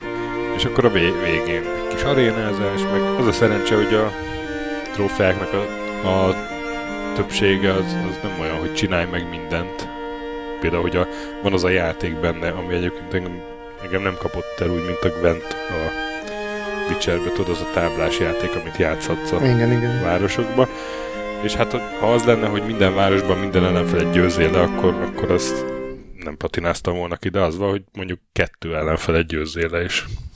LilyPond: <<
  \new Staff \with { instrumentName = "violin" } { \time 4/4 \tempo 4 = 74 ais'4 d''4 f''4 d''4 | f''4 g''2 f''4~ | f''4 g''2 f''4~ | f''1~ |
f''2. g''4 | gis''4 ais''4. gis''8 g''4~ | g''2 f''2 | dis''4 d''2 c''4 | }
  \new Staff \with { instrumentName = "violin" } { \time 4/4 f'4 ais'4 c''4 ais'4~ | ais'2 c''2 | ais'1~ | ais'1~ |
ais'4 d''2 dis''4~ | dis''2 d''4 ais'4~ | ais'4 c''2 ais'8 gis'8 | g'4 gis'4 g'8 f'8 e'4 | }
  \new Staff \with { instrumentName = "viola" } { \time 4/4 d'4 f'2 g'4 | f'4 dis'2. | d'4 dis'2 d'4~ | d'1~ |
d'4 ais'2. | gis'8 g'8 f'8 dis'8 f'4 dis'4~ | dis'2. d'4 | dis'4 c'4 b4 g4 | }
  \new Staff \with { instrumentName = "cello" } { \time 4/4 ais,4 ais4 a4 g4 | d'4 dis'8 d'8 c'8 ais8 gis4 | ais8 gis8 g8 f8 dis4 ais4~ | ais1~ |
ais2. dis'4 | gis4 ais2 dis4 | dis'8 d'8 c'8 ais8 gis4 ais4 | c'4 f4 g4 c4 | }
>>